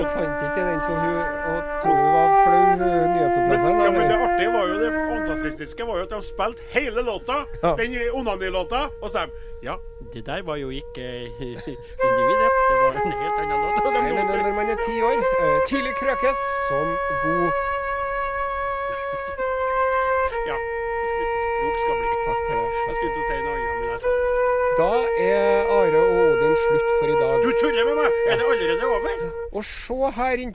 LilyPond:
\new Staff \with { instrumentName = "flute" } { \time 4/4 \tempo 4 = 65 d'2 g'4 f'4~ | f'4 dis'4 ais'2~ | ais'1~ | ais'4 c''4 gis'2 |
ais'8 c''8 cis''2.~ | cis''4 c''4 ais'2~ | ais'2 b'4 ais'4~ | ais'1 | }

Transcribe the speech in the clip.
og- fant ikke den, så hun Og tror du hun var flau, hun nyhetsoppleseren? ja, men det artige var jo det fantastiske var jo at de spilte hele låta, Ja. den onanilåta, og så de ja, det der var jo ikke eh, individrapp, det var en helt annen låt. Nei, men når man er ti år eh, Tidlig krøkes som god Ja. Krok skal bli. Takk for det. Jeg skulle ikke til å si noe annet, men jeg sa det ikke. Da er Are og Odin slutt for i dag. Du tuller med meg! Er det allerede over? Og se her inn